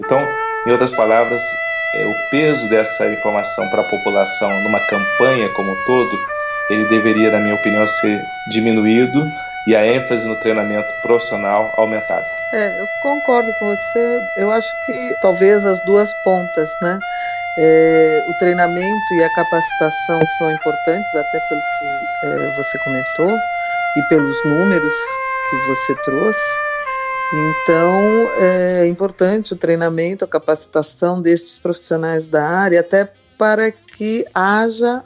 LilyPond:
\new Staff \with { instrumentName = "trumpet" } { \time 4/4 \tempo 4 = 67 a'4 e''2. | fis''4 e''8 d''8 cis''4 d''4 | e''4 fis''2 e''4~ | e''1~ |
e''2. f''4~ | f''4 a''4 g''4 f''4~ | f''4 e''4 f''4 ais'4 | c''4 d''4 c''2 | }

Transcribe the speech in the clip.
Então, em outras palavras, é, o peso dessa informação para a população numa campanha como um todo, ele deveria, na minha opinião, ser diminuído e a ênfase no treinamento profissional aumentada. É, eu concordo com você. Eu acho que talvez as duas pontas, né? É, o treinamento e a capacitação são importantes, até pelo que é, você comentou e pelos números que você trouxe. Então, é importante o treinamento, a capacitação destes profissionais da área, até para que haja